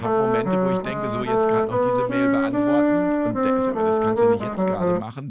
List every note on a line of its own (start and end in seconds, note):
0.02 0.44 A3
0.45 0.83 F#3
0.83 1.24 G#3
1.25 1.66 A3
1.70 2.08 B3
2.08 2.50 C#4
2.52 3.34 D4
3.34 3.73 C4
3.73 4.15 A3
4.15 4.36 A#3
4.39 4.56 G#3
4.56 4.77 F#3
4.78 4.99 F3